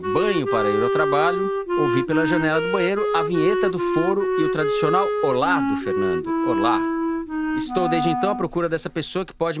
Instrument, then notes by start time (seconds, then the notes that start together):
clarinet
0.00 F#4
0.43 G4
1.66 F4
2.06 D#4
2.49 A#4
2.92 G#4
3.30 F#4
3.75 F4
4.15 F#4
4.56 G#4
5.40 C#4
5.81 F#4
6.22 E4
7.25 D#4
7.65 B3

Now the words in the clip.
banho para ir ao trabalho, ouvi pela janela do banheiro a vinheta do Foro e o tradicional Olá do Fernando. Olá. Estou desde então à procura dessa pessoa que pode